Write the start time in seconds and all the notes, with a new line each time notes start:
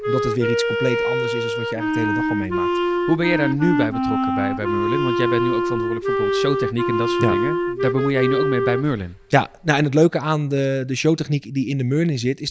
0.00 G#4
0.39 A#4
1.76 D#4
2.47 F4
3.19 D#4
3.56 D4
3.89 C4
4.61 F4
6.02 G4
6.75 F4
7.76 G4
7.94 G#4
8.13 G4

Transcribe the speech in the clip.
Omdat het weer iets compleet anders is dan wat je eigenlijk de hele dag al meemaakt. Hoe ben jij daar nu bij betrokken bij, bij Merlin? Want jij bent nu ook verantwoordelijk voor bijvoorbeeld showtechniek en dat soort Ja. dingen. Daar bemoei jij je nu ook mee bij Merlin. Ja, nou en het leuke aan de, de showtechniek die in de Merlin zit, is